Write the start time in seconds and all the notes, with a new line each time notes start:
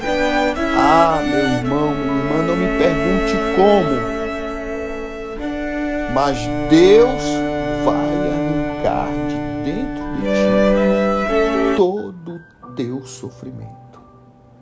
0.00 D4 B4 G5
0.07 B3
0.55 C#4 E4 A4 E5
1.10 D4 F#5
1.61 A3 C#4 E5
5.37 D4 F#5
6.45 D3
10.17 G3 B4
10.24 D5
10.76 E5
11.27 A3 C#4 A4
11.53 G4